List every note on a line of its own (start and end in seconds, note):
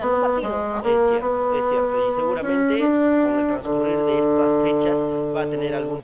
0.01 0.41 B3
0.42 0.82 G#3
0.83 1.20 A#3
1.20 2.40 B3
2.41 2.78 C#4
2.78 3.58 D4
3.63 6.00 D3